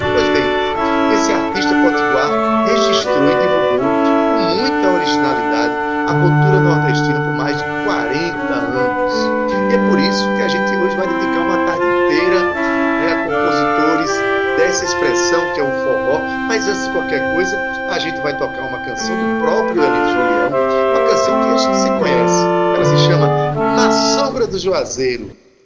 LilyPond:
<<
  \new Staff \with { instrumentName = "clarinet" } { \time 4/4 \tempo 4 = 79 d''4 e''4 fis''4 e''4 | d''4 e''4 fis''2~ | fis''1~ | fis''8 g''2. a''8~ |
a''4. f''4 g''4 a''8~ | a''8 g''2.~ g''8~ | g''2 f''4 e''4~ | e''4 d''2 e''4 | }
  \new Staff \with { instrumentName = "saxophone" } { \time 4/4 a'2~ a'8 d''8 cis''4 | b'4 a'2.~ | a'2.~ a'8 b'8~ | b'2~ b'8 c''4. |
d''8 e''4 d''4. c''4~ | c''1~ | c''4. b'8 a'8 b'8 c''4~ | c''4 a'4 b'8 gis'8 a'4 | }
  \new Staff \with { instrumentName = "clarinet" } { \time 4/4 fis'4 e'4 d'8 a'4 g'8 | fis'4 e'4 d'2~ | d'1~ | d'2~ d'8 e'4 f'8~ |
f'8 e'4 a'4 g'4 f'8~ | f'8 e'2.~ e'8~ | e'2 f'4 g'4 | c'4 f'4. b8 cis'4 | }
  \new Staff \with { instrumentName = "double bass" } { \time 4/4 d'4 cis'4 d'4 a4 | b4 cis'4 d'2 | d2 d'4 cis'8 b8 | a8 g2 c'4 f'8~ |
f'8 cis'4 d'4 e'4 f'8~ | f'8 c'2.~ c'8~ | c'4 a4 d'4 c'8 ais8 | a8 g8 f4 d4 a4 | }
>>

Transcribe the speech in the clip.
Pois bem, esse artista potiguar registrou e divulgou com muita originalidade a cultura nordestina por mais de 40 anos. E é por isso que a gente hoje vai dedicar uma tarde inteira né, a compositores dessa expressão que é o forró. Mas antes de qualquer coisa, a gente vai tocar uma canção do próprio Elino Julião, uma canção que acho que você conhece. Ela se chama Na Sombra do Juazeiro.